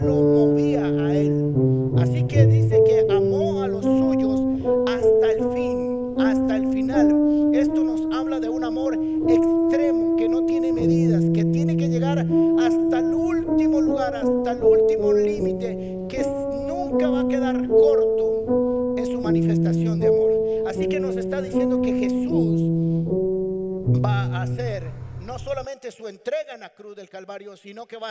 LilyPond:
\new Staff \with { instrumentName = "tuba" } { \time 4/4 \tempo 4 = 78 d2 c8 b,8 a,8 a8 | g4 c'4 b8 a8 b4 | c'4 d'4 dis'2 | e'2 e2 |
e'4. dis'8 cis'8 b8 a8 gis8 | fis4 cis'4 b4 a4 | b4 e4 a4 fis4 | b4 e4 fis4 b,4 | }